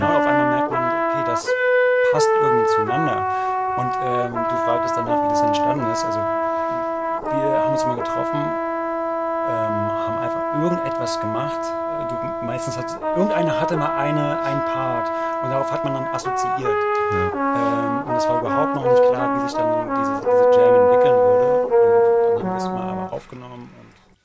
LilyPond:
\new Staff \with { instrumentName = "trombone" } { \time 4/4 \tempo 4 = 83 d'4 e'4 b'4 a'4 | fis'2 e'4 d'4 | e'2 dis'4 e'4~ | e'1~ |
e'2 dis'4 e'4~ | e'2~ e'8 fis'8 gis'4 | cis'4 dis'8 cis'8 b8 cis'8 dis'8 cis'8 | b2 ais4 fis4 | }